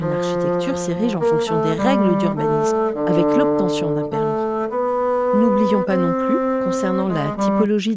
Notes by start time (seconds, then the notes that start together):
0.00 F3
1.19 A#3
1.45 A3
1.76 G3
2.35 A3
2.93 D3
4.10 A3
4.69 B3
5.87 C4
7.08 G#3
7.36 G3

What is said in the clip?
une architecture s'érige en fonction des règles d'urbanisme, avec l'obtention d'un permis. N'oublions pas non plus, concernant la typologie